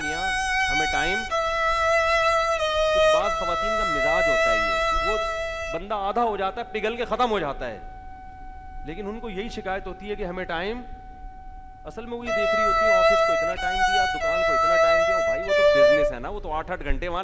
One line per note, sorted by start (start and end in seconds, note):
0.00 1.29 F#5
1.30 2.58 E5
2.58 3.22 D#5
3.23 5.80 E5
5.80 12.26 F#5
12.26 13.55 E5
13.56 14.20 F#5
14.20 15.48 E5
15.48 16.12 D5